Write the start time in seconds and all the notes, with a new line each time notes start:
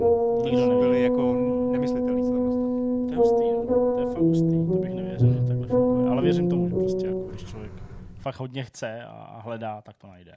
0.00 A#3
0.49 B3
3.15 A#3
3.67 B3
4.16 E3
4.67 F#3
5.19 B2
5.69 B3
6.20 F3
6.73 F#3